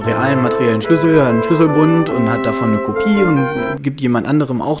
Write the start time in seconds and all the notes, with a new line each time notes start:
0.00 A2 C4 E4 A4
0.41 A3
0.81 G#3 E4 B4
1.25 A3 C5
1.46 A4
1.64 B3 D4 G4 D5
2.06 C4 E5
2.91 A3 A4 F5
3.14 D4 F4
3.34 A#3 A#4 G5
3.56 C4 E4